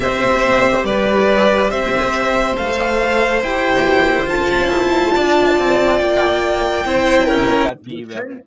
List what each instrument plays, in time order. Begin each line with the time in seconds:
0.00 cello C4, viola G4, violin C5 E5
0.83 cello G3, violin B4 D5
1.70 cello C4, violin C5 E5
2.56 cello A3, viola A4, violin F5
3.42 cello E4, viola G4, violin G5
4.25 cello F4, viola F4, violin A5
4.68 cello E4
5.15 cello D4, violin D5
5.58 cello C4
5.98 cello A#3, violin G5
6.85 cello C4, viola E4, violin C5
7.26 cello C#4, violin A#4